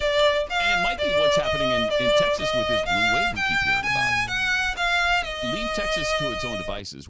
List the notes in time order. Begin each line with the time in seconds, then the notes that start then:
0.00 D5
0.49 F5
0.98 D5
1.42 D#5
1.89 D5
2.38 D#5
2.85 F5
3.35 G5
3.82 G#5
4.27 F#5
4.76 F5
5.23 D#5